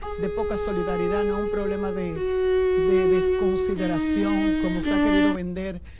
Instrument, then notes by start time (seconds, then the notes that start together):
viola
0.01 G#4
2.15 F#4
3.76 D#4
4.85 D4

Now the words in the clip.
de poca solidaridad, no es un problema de, de desconsideración, como se ha querido vender,